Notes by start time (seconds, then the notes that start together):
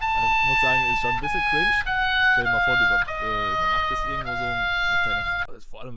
0.00 A5
1.23 G#5
1.85 F#5
2.44 F5
3.07 D#5
4.25 F5